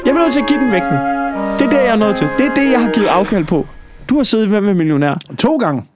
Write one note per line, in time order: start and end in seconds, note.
0.00 0.65 C#3
0.00 0.33 F4
0.00 1.33 G#4
0.00 0.68 C#5
0.36 0.67 D#4
0.65 1.30 C#4
0.65 1.64 C#4
0.65 1.30 F5
1.30 1.95 G3
1.30 1.99 A#4
1.30 1.95 D#5
1.67 1.99 A#3
1.95 2.61 G#3
1.95 2.30 C4
1.95 3.29 G#4
1.95 2.62 C5
2.30 2.63 C#4
2.62 3.28 D#3
2.62 3.30 D#4
2.62 3.27 A#4